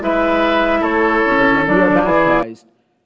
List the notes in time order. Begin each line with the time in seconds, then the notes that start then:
0.00 G#3 E4 B4 E5
0.80 A3 A4 C#5
1.26 C#4
1.65 F#3 D4 D5
2.04 E3 E4 G#4